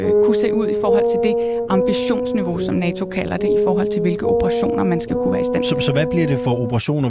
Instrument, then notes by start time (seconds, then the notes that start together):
tuba
0.01 G#3
0.84 A#3
1.69 B3
2.54 F#3
3.37 G#3
4.23 A#3
5.09 B3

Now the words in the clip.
øh, kunne se ud i forhold til det ambitionsniveau, som NATO kalder det, i forhold til hvilke operationer man skal kunne være i stand til. Så, så hvad bliver det for operationer,